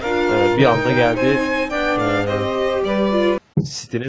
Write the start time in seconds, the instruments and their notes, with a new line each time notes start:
0.00 double bass D4, viola F4, saxophone A#4, violin F5
0.58 double bass D#4, viola D#4, violin G5
1.14 double bass C4, saxophone C5, violin G#5
1.68 double bass B3, viola D4, saxophone D5, violin G5
1.99 violin F5
2.25 double bass C4, viola G4, saxophone C5, violin D#5
2.82 double bass G3, saxophone B4, violin D5
3.11 viola F4